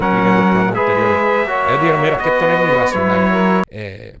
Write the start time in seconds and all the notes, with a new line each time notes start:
0.00 F#3 C#4 A#4 F#5
0.72 G#3 G#4 B4 E5
1.45 A#3 F#4 C#5
2.18 B3 B4 D#5
2.91 F#3 E4 C#5
3.31 A#4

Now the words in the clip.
expliqué en los programas anteriores. Ellos dijeron, mira, es que esto no es ni racional. Eh,